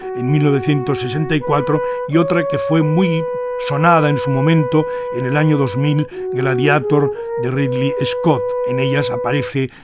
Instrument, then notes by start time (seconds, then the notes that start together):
horn
0.00 F#4
1.40 B4
2.11 C#5
2.79 B4
6.11 F#4
6.79 G#4
7.14 A#4
7.53 B4